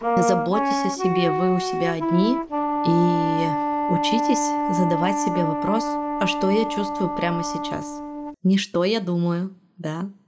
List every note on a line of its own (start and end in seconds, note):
0.01 0.49 A#3
0.49 0.96 C#4
0.96 1.94 F#4
1.95 2.45 E4
2.47 8.34 D4